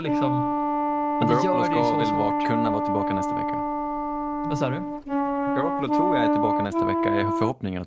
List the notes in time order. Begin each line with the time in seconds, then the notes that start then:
0.00 D4
5.03 C#4
5.84 D4
6.67 E4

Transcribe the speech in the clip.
liksom... Garoppolo ska väl vara, kunna vara tillbaka nästa vecka. Vad sa du? Garoppolo tror jag är tillbaka nästa vecka, är förhoppningen